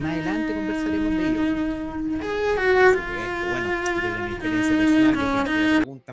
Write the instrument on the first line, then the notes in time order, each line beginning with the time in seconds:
cello
0.00 D#4
2.21 G#4
2.57 F#4
2.94 F4
4.40 D#4
5.14 C#4
5.46 D#4